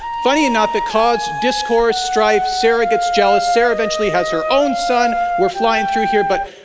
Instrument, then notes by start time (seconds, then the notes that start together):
flute
0.00 A#5
0.89 G#5
1.86 F#5
2.77 F5
3.68 D#5
4.59 F5
5.53 G5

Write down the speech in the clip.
Funny enough, it caused discourse, strife. Sarah gets jealous. Sarah eventually has her own son. We're flying through here, but